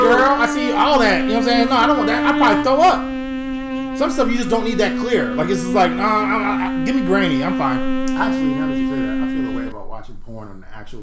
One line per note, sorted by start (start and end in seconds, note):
0.00 0.88 D4
0.89 1.78 C4
1.78 2.66 D4
2.66 4.43 C4
4.43 6.16 B3
6.16 9.69 C4